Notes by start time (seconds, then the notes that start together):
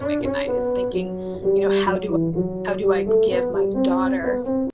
0.00 D4
0.24 C#4
0.47 B3
0.92 F#3
1.43 G3
1.86 F#3
2.09 E3
2.35 F#3
2.82 G3
3.06 A3
3.30 B3
3.53 G3
3.74 C4
4.24 B3
4.45 C4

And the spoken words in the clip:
awake at night is thinking you know how do i how do i give my daughter